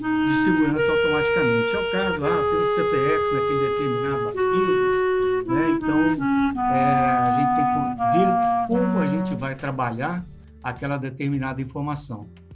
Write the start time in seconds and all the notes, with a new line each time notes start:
0.00 D#4
0.75 A#4
2.21 G#4
4.34 F#4
5.45 E4
5.79 D#4
6.16 C#4
6.53 B3
7.96 A#3
8.68 F#3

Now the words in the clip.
de segurança automaticamente. É o caso, ah, tem um CPF naquele determinado arquivo, né? Então é, a gente tem que ver como a gente vai trabalhar aquela determinada informação.